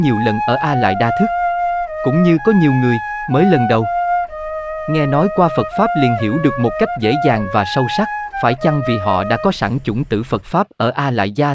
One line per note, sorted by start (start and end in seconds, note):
0.00 0.71 G#5
0.71 0.94 F#5
0.94 1.87 F5
1.87 2.34 D#5
2.36 3.29 G#5
3.29 3.76 F#5
3.80 4.27 F5
4.28 5.71 D#5
5.71 6.18 F5
6.18 6.64 C#5
6.64 6.86 D#5
6.86 6.98 F5
7.01 7.12 F#5
7.12 7.36 F5
7.36 7.58 C#5
7.58 8.30 G#5
8.32 8.44 G5
8.44 8.55 F5
8.57 9.53 D#5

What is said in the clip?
nhiều lần ở A lại đa thức. Cũng như có nhiều người, mới lần đầu. Nghe nói qua Phật Pháp liền hiểu được một cách dễ dàng và sâu sắc, phải chăng vì họ đã có sẵn chủng tử Phật Pháp ở A Lại Gia